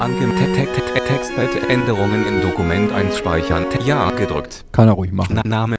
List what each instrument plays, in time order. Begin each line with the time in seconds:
0.00 cello F#3, viola F#4, violin A#4 A#5
0.62 cello B3, violin D#5 G#5
1.27 cello C#4, viola F4, violin C#5
1.60 violin B4
1.92 cello D#4, viola F#4, violin A#4 F#5
2.55 cello G#3, viola B3, violin G#4 F5
2.90 violin D#5
3.20 cello A#3, viola C#4, violin C#5
3.49 violin F#4
3.82 cello B3, viola B3, violin D#5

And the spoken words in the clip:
ange Te- Te- Te- Textpad Änderungen in Dokument 1 speichern ja gedrückt Kann er ruhig machen. Na, Name